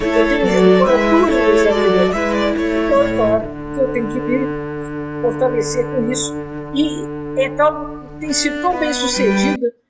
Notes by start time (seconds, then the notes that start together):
0.00 A3 E4 A4 C#5
0.42 F#3 F#4 D5
0.83 G#3 E4 B4 E5
1.26 A3 A4 C#5
1.69 G#3 F#4 D5
1.87 F#3
2.12 G#3 E4 B4 E5
2.33 D5
2.56 A3 A4 C#5
2.96 A2
3.39 D3 D4 F#5
8.29 D4
8.71 B3 B4
9.13 G3 G5